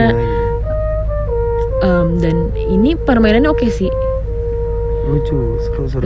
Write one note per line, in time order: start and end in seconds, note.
0.02 0.63 A#4
0.63 1.05 D#5
1.07 1.27 D5
1.27 1.69 A#4
1.69 2.09 C5
2.09 2.51 A#4
2.52 2.94 A4
2.97 3.80 A#4
3.80 4.23 C5
4.23 5.93 A#4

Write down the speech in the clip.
gitu. em, dan ini permainannya oke sih. Lucu seru seru